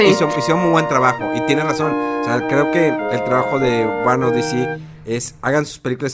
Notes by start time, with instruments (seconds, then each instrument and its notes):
0.00 tuba A#3, trombone F4, horn D5, trumpet A#5
1.18 trombone D#4, tuba D#4, horn A#4, trumpet G5
1.78 tuba D4, trombone F4, trumpet G#5
2.38 tuba D#4, trombone D#4, trumpet G5
2.97 tuba G#3, horn C5, trumpet F5
3.58 tuba A#3, trombone D4, horn A#4
4.19 tuba D#3, trombone A#3, trumpet G5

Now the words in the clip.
hizo, hizo muy buen trabajo y tiene razón. O sea, creo que el trabajo de Warner DC es hagan sus películas